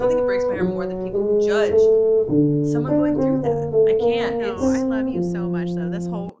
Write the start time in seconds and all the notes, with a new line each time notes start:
0.00 B3
0.59 F#3
1.12 G#3
1.70 A3
2.29 D3
2.88 D4
3.17 C4
3.43 A#3
3.71 A3
3.99 A#3
4.59 C4
5.13 F3